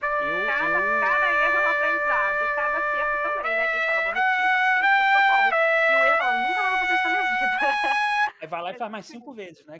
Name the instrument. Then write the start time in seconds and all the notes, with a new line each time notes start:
trumpet
0.02 D5
3.43 E5
4.14 F#5
4.82 G5
5.51 E5
6.20 F#5
7.58 G#5